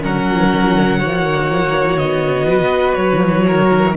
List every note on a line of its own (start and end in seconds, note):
0.00 1.01 F#3
0.00 0.98 C#4
0.00 0.98 A#4
0.00 1.98 F#5
0.98 1.98 A#3
0.98 3.94 F#4
0.98 2.46 C#5
1.98 2.96 B3
1.98 2.94 D#5
2.47 3.45 B4
2.94 3.95 F#3
2.94 3.92 C#5
3.47 3.95 A#4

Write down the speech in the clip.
ولا قوة إلا بالله ولا ملجأ منه إلا إليه. له النعمة وله